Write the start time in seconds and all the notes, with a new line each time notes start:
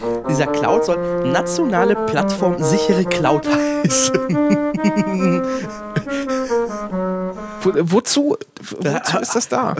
0.00 A#2
0.23 C3
0.44 D3
0.65 D#3
0.89 F3
1.74 A#3
1.93 A3
2.16 G3
2.37 F3
2.58 D#3
3.04 F3
3.23 D#4
3.43 D4
3.87 C4
4.31 D4
4.76 D#4
5.18 C4
5.61 G#3
6.05 C#4
6.25 C4
6.48 A#3
6.67 G#3
6.90 F#3
7.35 G#3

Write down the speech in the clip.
dieser Cloud soll nationale Plattform sichere Cloud heißen. Wo, wozu, wozu ist das da?